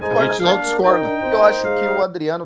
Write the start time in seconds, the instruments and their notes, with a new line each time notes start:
0.00 tuba G#3, trombone D#4, horn C5, trumpet G#5
0.39 tuba A#3, trombone D4, horn A#4, trumpet F5
0.82 tuba D#4, trombone D#4, trumpet G5
1.01 tuba D4
1.19 tuba C4, horn C5
1.39 tuba A#3
1.63 tuba G#3, trumpet F5